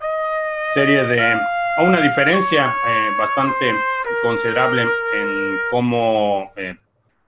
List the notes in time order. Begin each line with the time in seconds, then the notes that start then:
0.00 D#5
1.17 F5
2.32 C#5
3.47 C5
4.05 A#4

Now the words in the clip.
serie de, o una diferencia eh, bastante considerable en cómo eh,